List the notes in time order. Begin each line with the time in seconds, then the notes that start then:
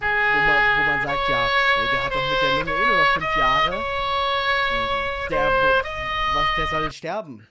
0.01 G#4
1.07 C#5
2.10 C5
2.66 C#5
3.20 D#5
3.70 C#5
5.31 C5
5.83 D#5